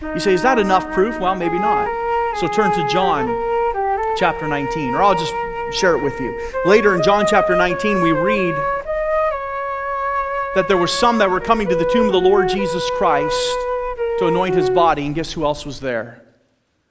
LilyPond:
\new Staff \with { instrumentName = "flute" } { \time 4/4 \tempo 4 = 129 dis'2. gis'4 | ais'4 gis'4. g'16 a'16 ais'4 | g'8 a'8 ais'2.~ | ais'2 c''8 cis''8 dis''4~ |
dis''8 cis''4 c''8 cis''4 dis''4 | cis''1~ | cis''8 ais'8 b'4 fis'4 b'4~ | b'2 ais'4 fis'4 | }